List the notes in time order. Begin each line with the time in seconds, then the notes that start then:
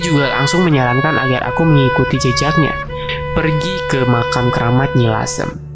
0.00 B4
0.71 C#5
1.44 B4
2.13 C#5
2.88 B4